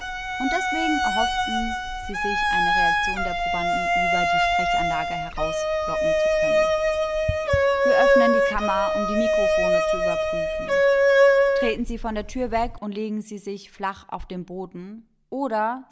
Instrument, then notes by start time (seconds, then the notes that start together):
violin
0.00 F#5
2.13 G#5
3.16 F5
5.36 D#5
7.47 C#5
8.58 D#5
10.68 C#5